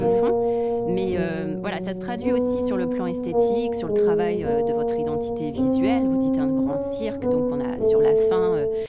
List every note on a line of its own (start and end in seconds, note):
0.00 1.11 A#3
1.12 2.21 F#3
2.21 3.32 B3
3.32 3.86 A#3
3.86 4.42 G#3
4.44 5.55 A#3
5.57 6.66 C4
6.66 7.21 C#4
7.22 7.77 B3
7.79 8.86 A3